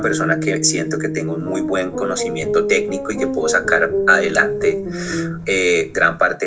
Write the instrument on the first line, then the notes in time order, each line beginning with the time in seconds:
tuba
0.00 D#3
1.46 D#4
1.68 C#4
1.93 B3
2.17 A#3
2.42 G#3
2.87 C#4
3.15 C4
3.37 A#3
3.63 G#3
3.89 G3
4.36 G#3
4.60 G3
4.84 F3
5.09 E3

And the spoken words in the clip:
persona que siento que tengo un muy buen conocimiento técnico y que puedo sacar adelante eh, gran parte